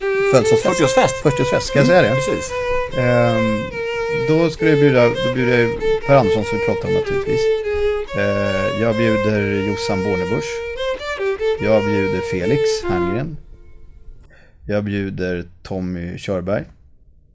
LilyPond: \new Staff \with { instrumentName = "violin" } { \time 4/4 \tempo 4 = 145 g'4 a'8 c''4. b'4 | c''2 b'4 c''4~ | c''4 ais'2 a'4 | ais'8 c''8 ais'4 a'8 ais'8 a'8 ais'8~ |
ais'8 a'8 g'8 a'4 gis'4 cis''8~ | cis''4. c''4 ais'4.~ | ais'2 c''8 d''8 g'8 a'8 | ais'2 a'4 f'4 | }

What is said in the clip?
födelsedagsfest. 40-årsfest. 40-årsfest, ska jag säga det? Precis. Ehm, då skulle jag bjuda, då bjuder jag ju Per Andersson som vi pratar om naturligtvis. Ehm, jag bjuder Jossan Bornebusch. Jag bjuder Felix Herngren. Jag bjuder Tommy Körberg.